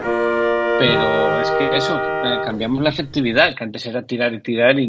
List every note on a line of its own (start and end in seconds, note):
0.00 0.86 A#3
0.00 0.83 F4
0.00 2.50 A#4
0.00 0.84 D5
0.84 2.51 D#3
0.84 2.52 G4
0.84 2.50 D#5